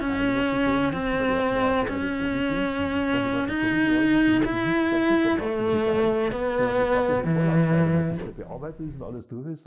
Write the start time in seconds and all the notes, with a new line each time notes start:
0.00 C#4
0.92 C4
1.88 C#4
3.48 D#4
4.44 E4
5.39 A3
6.32 B3
7.24 E3